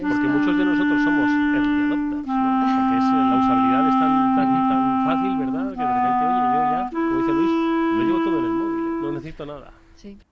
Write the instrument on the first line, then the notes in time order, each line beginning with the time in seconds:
clarinet
0.00 D4
2.24 C4
5.74 B3
6.91 E4